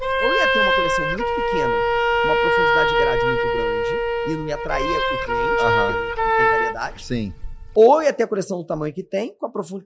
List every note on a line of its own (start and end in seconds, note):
0.00 1.18 C5
1.18 4.69 A#4
4.69 5.28 C5
5.28 6.16 A#4
6.17 6.75 A4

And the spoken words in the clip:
ou ia ter uma coleção muito pequena, uma profundidade de grade muito grande, e não ia atrair o cliente, Aham. porque não- não tem variedade. Sim. Ou ia ter a coleção do tamanho que tem, com a profund...